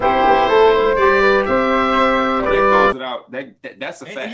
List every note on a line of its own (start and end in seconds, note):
0.00 0.24 C4
0.00 0.97 E4
0.00 0.48 G4
0.00 0.95 C5
0.24 0.48 B3
0.48 0.97 A3
0.48 0.72 A4
0.73 1.21 C5
0.95 1.45 G3
0.95 2.71 G4
0.95 1.44 D5
1.21 1.45 B4
1.45 2.45 C4
1.45 2.43 C5
1.45 2.43 E5
2.43 2.92 G3
2.43 2.92 B4
2.43 2.92 D5
2.71 2.92 F4